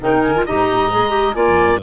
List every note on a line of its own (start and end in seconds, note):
0.00 0.45 D#3
0.00 0.34 D#4
0.00 0.45 A#4
0.00 0.21 G5
0.21 0.43 G#5
0.34 0.46 F4
0.45 0.92 D#4
0.45 0.91 G4
0.45 1.35 D#5
0.45 1.33 A#5
0.91 1.34 G#3
0.91 1.09 G#4
1.09 1.32 G4
1.33 1.79 A#3
1.33 1.79 F4
1.33 1.79 D5
1.33 1.78 G#5